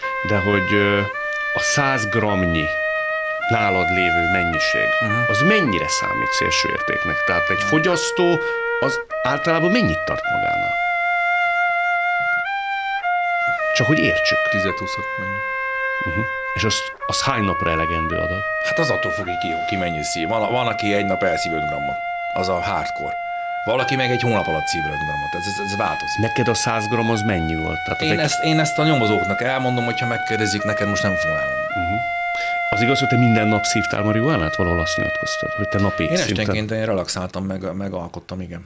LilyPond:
\new Staff \with { instrumentName = "trumpet" } { \time 4/4 \tempo 4 = 53 c''4 d''4 dis''4 f''4 | dis''8 d''8 c''4 d''4 ais'4 | dis''4 f''2 g''8 f''8 | dis''4 c''2 cis''4 |
dis''4 f''2.~ | f''4 g''4 gis''2 | fis''4 f''4 fis''4 dis''4 | f''2 dis''2 | }